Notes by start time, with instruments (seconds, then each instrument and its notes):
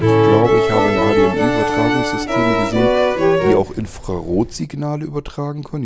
0.00 tuba A2, saxophone C#4, violin E4 A4
0.44 tuba A3, violin A4 E5
0.70 tuba B3, saxophone D4
0.92 tuba C#4, saxophone E4
1.12 tuba A3, saxophone C#4
1.35 saxophone D4, tuba D4, violin F#5
2.26 tuba C#4, saxophone E4, violin A#4 E5
2.71 tuba B3, saxophone F#4, violin B4 D5
3.15 tuba E3, saxophone G4, violin C#5
3.37 tuba F#3, saxophone F#4, violin A#4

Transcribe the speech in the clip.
Ich glaube, ich habe ja HDMI-Übertragungssysteme gesehen, die auch Infrarotsignale übertragen können.